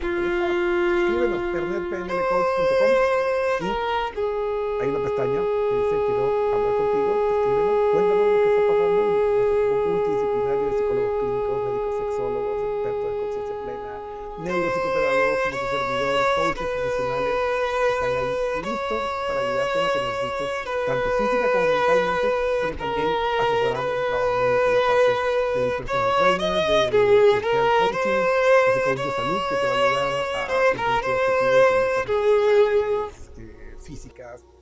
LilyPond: \new Staff \with { instrumentName = "violin" } { \time 4/4 \tempo 4 = 58 f'2 c''4. ais'8 | gis'1~ | gis'1~ | gis'2 c''4 cis''4 |
b'2 cis''2 | b'2 ais'4 b'4~ | b'4 cis''8 dis''8 gis'8 ais'8 c''4 | cis''4. c''16 ais'16 c''4 gis'4 | }